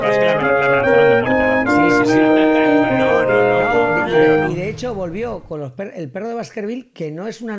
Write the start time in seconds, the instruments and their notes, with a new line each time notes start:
0.00 tuba G#3, trombone G#4, horn C5, trumpet D#5
0.40 tuba C#4, horn C#5, trumpet F5
0.82 tuba C4, trombone A#4, trumpet G5
0.92 tuba A#3
1.24 tuba C4, trombone D#4, horn C5, trumpet G#5
1.65 tuba D4, trombone F4, horn A#4, trumpet F5
2.05 tuba D#4, trombone D#4, trumpet G5
2.65 tuba D4
2.88 tuba C4, horn C5
3.07 tuba A#3
3.27 tuba G#3, trumpet F5
3.69 tuba A#3, trombone D4, horn A#4
4.10 tuba D#3, trombone A#3, trumpet G5